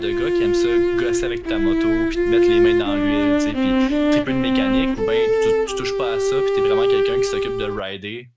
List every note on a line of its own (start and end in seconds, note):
0.00 1.41 F4
1.45 2.15 E4
2.15 2.84 F4
2.84 3.54 D4
3.54 3.89 C4
3.89 4.24 D4
4.25 4.96 C4
4.96 5.66 A4
5.66 7.78 G4